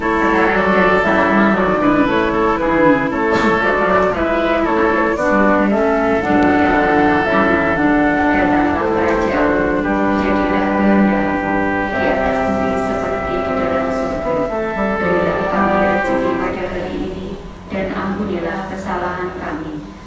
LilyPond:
<<
  \new Staff \with { instrumentName = "flute" } { \time 4/4 \tempo 4 = 116 cis''4 d''4 e''4 d''4 | cis''4 b'4 cis''4 d''4 | e''4 cis''4 d''4 e''4 | fis''2 e''4 fis''4~ |
fis''4 c''2 b'4~ | b'2. e''4~ | e''1~ | e''4 d''2 c''4 | }
  \new Staff \with { instrumentName = "oboe" } { \time 4/4 a'2.~ a'8 b'8~ | b'8 a'8 gis'4 a'2 | b'4 a'4 fis'4 a'4~ | a'1~ |
a'4. g'8 fis'4 g'4~ | g'1~ | g'1 | a'2 g'2 | }
  \new Staff \with { instrumentName = "clarinet" } { \time 4/4 e'4 fis'4 e'4 fis'8 e'8~ | e'2. fis'4 | e'2 d'4 cis'4 | d'2 e'4 d'4~ |
d'4 e'4 d'2~ | d'2. c'4~ | c'1~ | c'2 b4 e'4 | }
  \new Staff \with { instrumentName = "bassoon" } { \time 4/4 a4 fis4 cis4 fis8 gis8 | a4 e4 a4 gis8 fis8 | gis4 a4 b4 a4 | d'4 d4 cis'4 d'4~ |
d'4 a4 d4 g4~ | g2 g,4 c4~ | c2 c'4. b8 | a8 g8 f4 g4 c4 | }
>>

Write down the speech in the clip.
sekarang dan selama-lamanya. Amin. Bapa kami yang ada di surga, dimuliakanlah namamu, kerajaanmu, jadilah kehendakmu di atas bumi seperti di dalam surga. Berilah kami rezeki pada hari ini, dan ampunilah kesalahan kami,